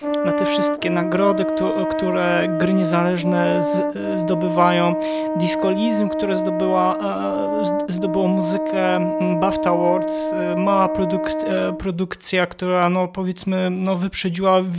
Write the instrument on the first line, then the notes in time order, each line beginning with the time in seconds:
horn
0.01 D4
0.79 D#4
3.17 D4
3.95 D#4
7.13 D4
7.90 D#4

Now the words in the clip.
na te wszystkie nagrody, które gry niezależne zdobywają, Discolizm, które zdobyła, e, zdobyło muzykę BAFTA Awards, e, mała produk e, produkcja, która no powiedzmy no wyprzedziła